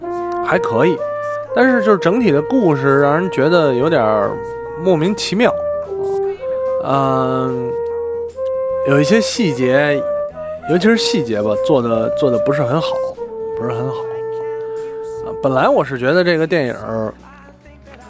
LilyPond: \new Staff \with { instrumentName = "horn" } { \time 4/4 \tempo 4 = 122 f'4 ais'4 d''4 c''4 | ais'1~ | ais'2. d''4 | g'4 c''4 ais'2~ |
ais'4 c''2 ais'8 c''8 | d''4 dis''8 f''8 ais'4 c''4 | d''2 c''8. ais'16 a'4~ | a'1 | }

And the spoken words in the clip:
还可以，但是就是整体的故事让人觉得有点莫名其妙啊，嗯，有一些细节，尤其是细节吧，做的做的不是很好，不是很好啊。本来我是觉得这个电影